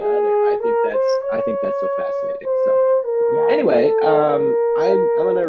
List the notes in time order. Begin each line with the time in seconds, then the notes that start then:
0.00 G#4
0.60 A#4
0.91 C5
1.21 C#5
2.43 C5
3.04 A#4
3.64 A4
4.25 A#4